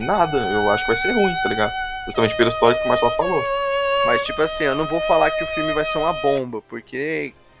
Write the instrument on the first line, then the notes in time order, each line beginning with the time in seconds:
violin
0.00 F#5
2.14 D#5
3.21 C#5
4.25 D#5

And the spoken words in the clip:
Nada. Eu acho que vai ser ruim, tá ligado? Justamente pelo histórico que o Marcelo falou. Mas, tipo assim, eu não vou falar que o filme vai ser uma bomba, porque